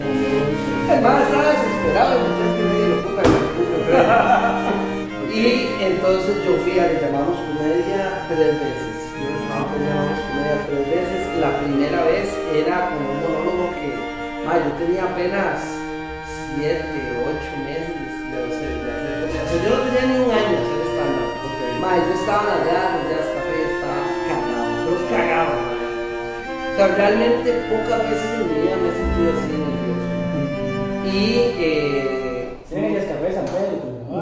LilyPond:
<<
  \new Staff \with { instrumentName = "violin" } { \time 4/4 \tempo 4 = 59 gis'8 ais'8 c''4 d''4 dis''4~ | dis''4 f''2 g''4~ | g''4 gis''8 g''4 f''4 dis''8~ | dis''8 f''2 g''4.~ |
g''2. gis''4 | ais''2. a''4~ | a''4 g''2 f''4 | e''4 d''2 e''4 | }
  \new Staff \with { instrumentName = "violin" } { \time 4/4 dis'4 gis'8 c''8 ais'8 gis'8 g'8 gis'8 | ais'4 c''4 ais'2~ | ais'2. gis'8 g'8~ | g'8 c''4 ais'2~ ais'8~ |
ais'2 dis''2 | d''4 dis''8 cis''8 c''2 | d''2 c''8 ais'8 a'4~ | a'2 g'2 | }
  \new Staff \with { instrumentName = "viola" } { \time 4/4 c'8 cis'8 dis'4 f'4 ais4 | dis'2 d'4 dis'4~ | dis'2~ dis'8 d'4 dis'8~ | dis'4. d'4 dis'4.~ |
dis'2 ais'4 c''4 | f'4 g'2 f'4~ | f'2 e'4. d'8 | c'2 b4 g4 | }
  \new Staff \with { instrumentName = "cello" } { \time 4/4 gis,4 gis8 g8 f4 dis4 | g4 gis4 ais4 dis4~ | dis4 gis8 g8 gis8 ais4 c'8 | ais8 gis4 ais4 dis4.~ |
dis4. dis'4 d'8 c'4 | ais4 dis'4 e'4 f'8 e'8 | d'8 c'8 ais4 c'4 d'4 | a8 g8 f4 g4 c4 | }
>>